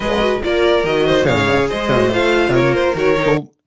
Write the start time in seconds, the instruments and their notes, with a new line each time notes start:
0.00 cello G#3, viola G#4, violin B4 D#5
0.19 viola F#4
0.43 cello A#3, viola F4, violin A#4 D5
0.83 cello D#3, viola F#4, violin D#5
1.06 violin C5
1.25 cello C#3, viola G#4, violin C#5 F5
1.68 cello G#3, violin C5 D#5
1.90 viola F#4
2.09 cello A3, viola F4, violin F5
2.50 cello A#3, violin A#4 C#5
2.74 violin C5
2.94 cello D#3, viola F#4, violin C#5
3.15 viola D#4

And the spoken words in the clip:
to answer actually. Fair enough. Fair enough. Um, well,